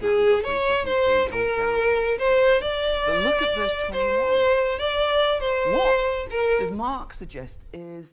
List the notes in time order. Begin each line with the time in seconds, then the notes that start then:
0.00 G#4
0.43 C#5
0.85 C5
1.31 A#4
2.18 C5
2.61 D5
3.92 C5
4.79 D5
5.40 C5
6.30 A#4